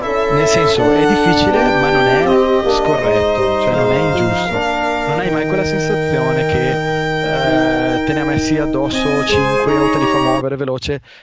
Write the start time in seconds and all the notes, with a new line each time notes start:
0.00 C#4 E4 A4 E5
0.76 D4 F#5
1.48 B3 G4 G5
2.24 C4 D#5
2.63 A#3 D4
3.00 G#3 D#4 C5
3.36 G3
3.73 G#3 F5
4.12 F3
4.47 A#3 D4 A#4
5.21 D#3 D#4 G5
7.42 D#4
8.91 C4 D#5 G#5
9.26 G#3 G#4 C5
9.65 D#4 C#5 A#5
10.01 G4